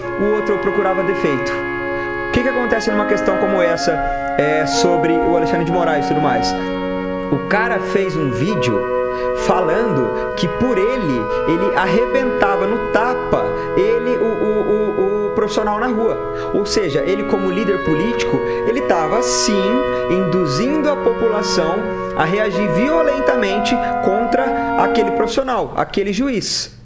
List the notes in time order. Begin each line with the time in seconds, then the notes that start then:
0.00 C#3 F4 G#4 C#5
2.84 C4 D#4 D#5
3.75 C#4 F5
4.70 A#3 A#4
5.65 F#3 F#5
6.57 C#5
7.52 F#4
8.46 B3 B4 D#5
9.37 A3
10.33 G#3 G#4
11.26 B3 A4
11.75 F#4
12.19 E3 G#4 E5
15.95 E4
16.87 C#4 C#5
17.83 A#3 F#4
18.75 B3 B4 D#5
20.63 F#3 A#4 C#5
22.50 B3 B4 D#5
23.46 G#3 B3 F5
24.37 A#3 C#4 A#4